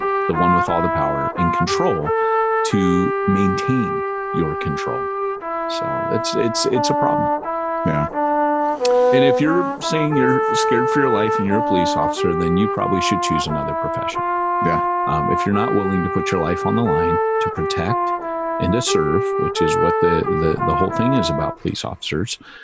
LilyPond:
\new Staff \with { instrumentName = "trombone" } { \time 4/4 \tempo 4 = 89 g'8 f'8 e'4 f'8 g'8 a'4 | g'1 | e'2 d'4 e'4 | d'4 b4 cis'8 e'8 a'4~ |
a'4 d'4 g'4 f'4 | e'4 f'2 g'4~ | g'4 a'4 g'8 f'8 e'4 | g'4 a'4 g'8 f'8 e'4 | }